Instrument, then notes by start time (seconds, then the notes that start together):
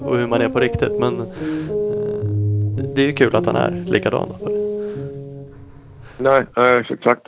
tuba
0.00 C#4
0.31 C4
0.55 A#3
0.83 G#3
1.08 F#3
1.37 D#3
1.67 G#3
2.20 G#2
2.76 C#3
3.32 F3
3.85 F#3
4.40 G#3
4.94 C#3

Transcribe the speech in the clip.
och hur man är på riktigt. Men eh, det, det är ju kul att han är likadan. Då. Nej, nej, exakt.